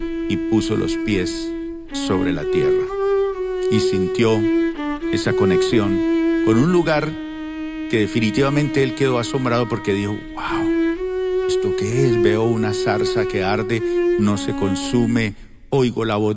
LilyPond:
\new Staff \with { instrumentName = "viola" } { \time 4/4 \tempo 4 = 126 e'1 | cis'4 fis'4 g'4 fis'4~ | fis'4 e'4 d'8 e'8 fis'4 | e'2 dis'2~ |
dis'1~ | dis'2 e'4 fis'4~ | fis'4 f'4 fis'2~ | fis'4 f'4 cis'2 | }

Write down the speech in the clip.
y puso los pies sobre la tierra. Y sintió esa conexión con un lugar que definitivamente él quedó asombrado porque dijo, wow, ¿esto qué es? Veo una zarza que arde, no se consume, oigo la voz